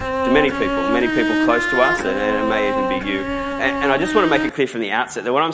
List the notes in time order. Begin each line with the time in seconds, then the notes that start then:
0.00 C4
0.50 C#4
1.00 D#4
1.49 F4
2.01 C4
3.02 C#4
4.01 D#4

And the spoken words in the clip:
to many people, many people close to us, and, and it may even be you. And, and I just want to make it clear from the outset that what I'm